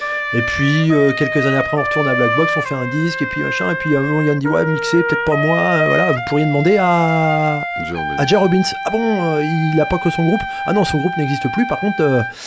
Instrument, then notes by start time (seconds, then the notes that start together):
trumpet
0.00 D5
0.89 D#5
1.76 D5
2.65 C5
4.44 A#4
5.31 D#5
6.16 F5
7.94 G5